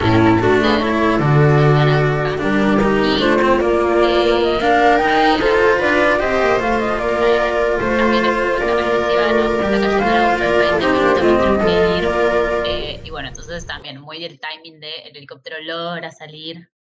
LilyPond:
<<
  \new Staff \with { instrumentName = "flute" } { \time 4/4 \tempo 4 = 150 a'4. b'8 cis''4 d''4~ | d''2 ais'2 | c''4 d''2 dis''8 f''8~ | f''8 g''4 c''4 d''4 dis''8~ |
dis''8 f''8 dis''8 d''2 c''8~ | c''4. d''2~ d''8~ | d''8 dis''8 f''4 d''4 c''4 | dis''2 d''2 | }
  \new Staff \with { instrumentName = "viola" } { \time 4/4 e'4 fis'8 gis'8 a'2~ | a'2 g'2 | f'2.~ f'8 ais'8~ | ais'4. a'4 b'4 c''8~ |
c''4. ais'2 c''8~ | c''4. ais'2~ ais'8~ | ais'4 c''4 ais'8. a'16 g'4 | f'8 g'8 a'4 ais'2 | }
  \new Staff \with { instrumentName = "cello" } { \time 4/4 cis'4 d'4 e'4 fis'4~ | fis'2 d'4 dis'4 | d'8 c'8 ais2~ ais8 d'8~ | d'8 dis'4 f'2 g'8~ |
g'8 f'2.~ f'8~ | f'1 | g'4 f'2 dis'8 d'8 | c'4 f'2. | }
  \new Staff \with { instrumentName = "double bass" } { \time 4/4 a,4 a2 d4~ | d2 g2 | a4 ais2.~ | ais8 dis'2 d'4 c'8 |
ais8 a4 ais2 a8~ | a4. ais4. a4 | g4 a4 ais4 c'8 ais8 | a8 g8 f4 ais2 | }
>>